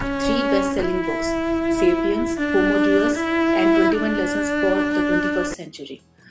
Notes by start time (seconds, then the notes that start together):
0.00 C#4
0.81 E4
2.37 D4
3.14 E4
3.93 D4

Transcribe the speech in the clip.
three best selling books Sapiens Homo Deus and twenty one lesson for the twenty first century